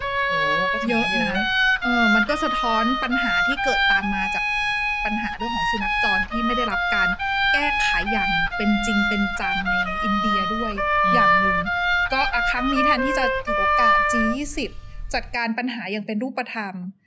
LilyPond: \new Staff \with { instrumentName = "oboe" } { \time 4/4 \tempo 4 = 134 cis''2 gis''4 fis''4 | f''4 dis''2 f''4 | g''4 gis''2. | ais''4 gis''4 dis''4 f''4 |
g''4 gis''4 g''4 f''4~ | f''4 g''8 f''8 dis''2 | d''2 f''4 g''8 f''8 | dis''8 d''8 c''4 d''2 | }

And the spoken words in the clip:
โอ้ก็ถือเยอะว่าเยนะอะเออมันก็สะท้อนปัญหาที่เกิดตามมาจากปัญหาเรื่องของสุนัขจรที่ไม่ได้รับการแก้ไขอย่างเป็นจริงเป็นจังในอินเดียด้วยอืมอย่างหนึ่ง ก็อะครั้งนี้แทนที่จะถือโอกาส G20 จัดการปัญหาอย่างเป็นรูปธรรม